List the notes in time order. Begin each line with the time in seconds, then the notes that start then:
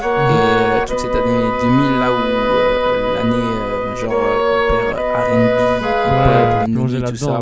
0.00 A#3 F#4 C#5 F#5
0.87 B3 B4 D#5
4.08 A#3 C#5
4.94 B3 B4 D#5
5.80 G#3 G#4 F5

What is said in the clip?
Mhm. Et euh, toute cette année 2000, là où l'année genre hyper RB, hip-hop, Ouais, les tout ça, hein.